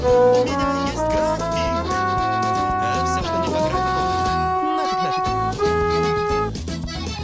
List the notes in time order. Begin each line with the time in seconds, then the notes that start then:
0.00 B3
0.48 C#4
0.96 D#4
1.38 E4
1.85 F#4
3.23 E4
3.50 D#4
3.71 F#4
5.58 G#4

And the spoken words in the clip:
у меня есть график. А Все, что не по графику, нафиг, нафиг